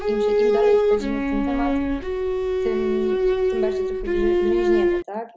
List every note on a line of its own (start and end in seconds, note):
0.00 1.00 G#4
1.00 2.00 C#4
2.02 4.02 F#4
4.05 5.02 F4